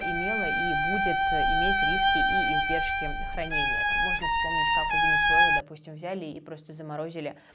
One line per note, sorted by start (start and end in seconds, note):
0.00 3.49 G5
3.49 4.20 G#5
4.21 4.90 A#5
4.90 5.60 G#5